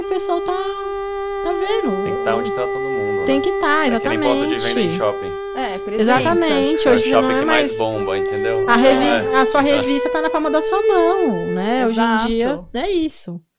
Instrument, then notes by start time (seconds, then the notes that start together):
violin
0.00 G4
6.27 A4
7.93 G4
9.17 A4
9.60 B4
10.42 A4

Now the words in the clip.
o pessoal tá, tá vendo. Tem que estar onde tá todo mundo, Tem né? que estar, É exatamente. aquele ponto de venda em shopping. É, presença. Exatamente. É o Hoje você shopping não é que mais. mais bomba, entendeu? A, revi- É, a sua então- revista tá na palma da sua mão, né? Hoje em Exato. dia é isso,